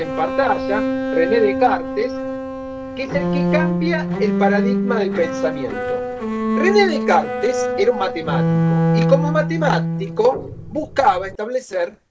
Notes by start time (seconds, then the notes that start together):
0.00 C4
3.12 F3
4.14 G3
5.18 C4
5.71 B3
6.19 A3
7.22 B3
8.26 E3